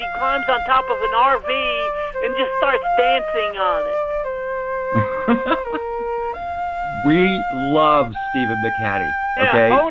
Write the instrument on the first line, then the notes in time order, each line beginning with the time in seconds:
flute
0.00 F5
0.69 C5
1.42 D5
2.13 C5
2.82 F5
3.17 D#5
3.54 D5
4.24 C5
5.64 A#4
6.33 F5
8.13 G5